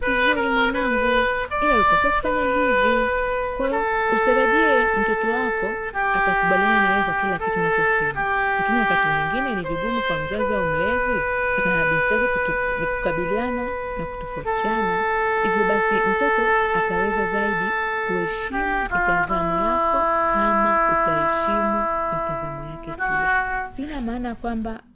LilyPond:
\new Staff \with { instrumentName = "oboe" } { \time 4/4 \tempo 4 = 81 b'8 ais'8 b'4 d''4 b'4~ | b'4 a'2. | g'2 a'4 g'4~ | g'4 c''4 b'2~ |
b'2.~ b'8 a'8~ | a'1~ | a'4 g'8 f'8 e'2~ | e'2. fis'4 | }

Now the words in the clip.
kizuri mwanangu ila ulitakiwa kufanya hivi. Kwahiyo usitarajie mtoto wako atakubaliana na wewe kwa kila kitu unachosema lakini wakati mwingine ni vigumu kwa mzazi au mlezi na binti yake ni kukabiliana na kutofautiana. Hivyo basi mtoto ataweza zaidi kuheshimu mitazamo yako kama utaheshimu mitazamo yake pia. Sina maana kwamba